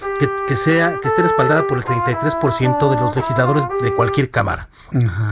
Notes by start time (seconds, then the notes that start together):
0.01 G4
1.04 A4
1.56 G4
1.87 F4
2.12 E4
2.62 D4
3.19 E4
3.44 F4
3.69 G4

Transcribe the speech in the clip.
que, que sea, que esté respaldada por el 33% de los legisladores de cualquier cámara